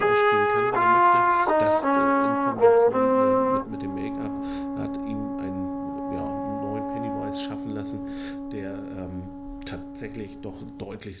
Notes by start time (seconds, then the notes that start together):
0.00 G#4
0.75 F4
1.47 D#4
1.82 C#4
2.58 A#3
2.91 C4
3.64 C#4